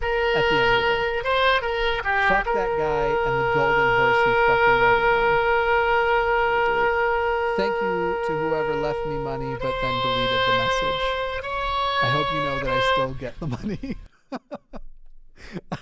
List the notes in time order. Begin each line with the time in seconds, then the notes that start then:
0.01 A#4
1.24 C5
1.61 A#4
2.04 G4
2.45 A#4
9.59 C5
11.42 C#5
12.65 C5